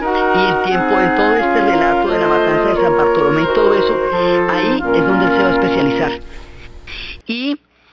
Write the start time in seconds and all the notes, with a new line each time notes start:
0.00 D#4 F#4 A#4 F#5
0.70 C4 D#4 G#4
1.37 C#4 F4 F5
1.71 A#4
2.05 A3 C5 D#5
2.75 A#3 A#4 C#5
3.42 D#3 F#4 C5
4.10 F3 F4 A4
4.46 D#4
4.77 A#2 C#4 F4
4.85 A#4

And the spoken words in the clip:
y el tiempo en todo este relato de la matanza de San Bartolomé y todo eso, ahí es donde él se va a especializar. Y